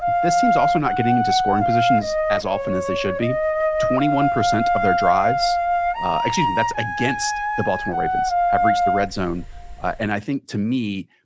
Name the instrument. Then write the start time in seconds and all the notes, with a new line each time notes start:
flute
0.00 F5
0.81 F#5
1.60 F5
2.01 D#5
2.43 C#5
3.19 D#5
3.98 F5
5.94 A#5
6.73 G#5
7.91 F#5
8.29 F5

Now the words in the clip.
this team's also not getting into scoring positions as often as they should be. 21% of their drives, uh, excuse me, that's against the Baltimore Ravens, have reached the red zone uh, and I think to me,